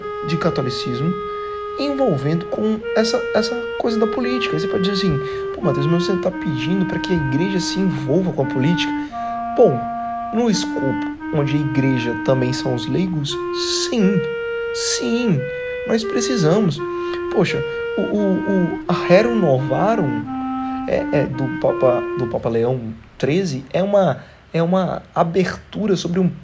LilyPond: \new Staff \with { instrumentName = "clarinet" } { \time 4/4 \tempo 4 = 86 gis'1 | ais'4. gis'8 g'2 | f'4 dis'2. | d'4 ais2 d'4 |
dis'2. f'4 | ais'2 b'4 g'4 | f'4 ais'4 dis'4 f'4 | dis'8 d'8 c'4 d'8 dis'8 f'4 | }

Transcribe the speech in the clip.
de catolicismo envolvendo com essa, essa coisa da política. Aí você pode dizer assim, pô, Matheus, mas você está pedindo para que a igreja se envolva com a política? Bom, no escopo onde a igreja também são os leigos, sim, sim, nós precisamos. Poxa, o, o, o Rerum Novarum é, é, do, Papa, do Papa Leão XIII é uma é uma abertura sobre um